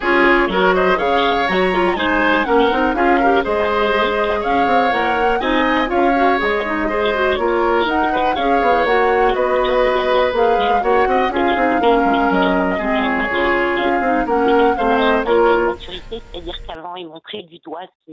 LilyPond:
<<
  \new Staff \with { instrumentName = "flute" } { \time 4/4 \tempo 4 = 122 cis''4. dis''8 f''4 ais''4 | gis''4 fis''4 f''4 dis''4~ | dis''4 f''4 fis''4 gis''4 | f''4 dis''2 cis''4 |
fis''4 f''4 fis''4 dis''4~ | dis''4 f''4 fis''4 f''4~ | f''4 dis''4. cis''4. | f''4 fis''4 f''8 dis''8 cis''4 | }
  \new Staff \with { instrumentName = "oboe" } { \time 4/4 gis'4 ais'8 c''8 cis''2 | c''4 ais'4 gis'8 ais'8 c''4~ | c''4 cis''2 dis''4 | cis''2 c''4 ais'4~ |
ais'8 b'8 cis''2 b'4~ | b'2 cis''8 dis''8 gis'4 | ais'2 gis'2~ | gis'4 ais'4 c''4 ais'4 | }
  \new Staff \with { instrumentName = "clarinet" } { \time 4/4 f'4 fis'4 gis'4 fis'8 f'8 | dis'4 cis'8 dis'8 f'8 g'8 gis'4~ | gis'2 ais'4 dis'4 | f'8 fis'8 gis'8 dis'8 gis'8 fis'8 f'4 |
dis'4 gis'4 fis'2~ | fis'4 gis'4 fis'4 f'8 dis'8 | cis'2 c'4 f'4~ | f'8 dis'8 cis'4 c'4 f'4 | }
  \new Staff \with { instrumentName = "bassoon" } { \time 4/4 cis'4 fis4 cis4 fis4 | gis4 ais8 c'8 cis'4 gis4~ | gis4 cis'8 c'8 ais4 c'4 | cis'4 gis2 ais4 |
dis'4 cis'8 b8 ais4 b4~ | b4 ais8 gis8 ais8 c'8 cis'8 c'8 | ais8 gis8 fis4 gis4 cis4 | cis'8 c'8 ais4 a4 ais4 | }
>>